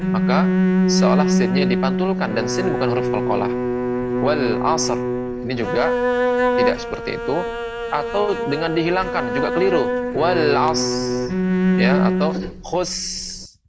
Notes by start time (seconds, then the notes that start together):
0.00 F#3
2.26 B2
5.63 B3
6.75 A#3
9.03 B3
10.15 B2
11.28 F#3